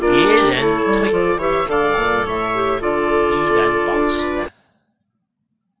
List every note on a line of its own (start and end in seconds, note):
0.00 0.54 A#3
0.00 0.58 D4
0.00 0.27 F4
0.00 0.54 D5
0.27 0.55 G4
0.54 0.82 A3
0.54 1.10 E4
0.54 1.38 A4
0.54 1.10 C#5
0.85 1.11 G3
1.10 1.37 F3
1.10 1.38 F4
1.10 1.40 D5
1.37 1.65 E3
1.37 1.66 G4
1.37 1.66 C#5
1.37 1.69 E5
1.66 1.96 D3
1.66 2.50 A4
1.66 2.25 D5
1.66 2.25 F5
1.96 2.24 A#2
2.25 2.81 A2
2.25 2.79 C#5
2.25 2.81 E5
2.54 2.80 G4
2.79 3.90 D3
2.79 4.48 F4
2.79 4.18 A4
2.79 4.48 D5
3.90 4.46 D4
4.18 4.46 B4